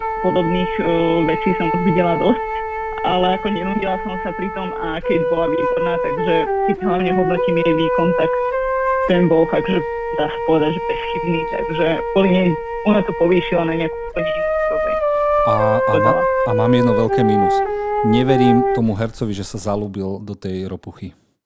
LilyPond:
\new Staff \with { instrumentName = "flute" } { \time 4/4 \tempo 4 = 102 a'1~ | a'1~ | a'8 b'2 a'8 g'8 fis'8~ | fis'8 b'2 c''4 ais'8~ |
ais'1~ | ais'1 | dis''4. d''4 c''4. | b'4 g'4 gis'4 g'4 | }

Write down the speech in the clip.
podobných uh, vecí som už videla dosť, ale ako nenudila som sa pri tom a keď bola výborná, takže keď hlavne hodnotím jej výkon, tak ten bol fakt, že dá sa povedať, že bezchybný, takže kvôli nej ona to povýšila na nejakú úplne inú úroveň. A, a, ma, a mám jedno veľké mínus. Neverím tomu hercovi, že sa zalúbil do tej ropuchy.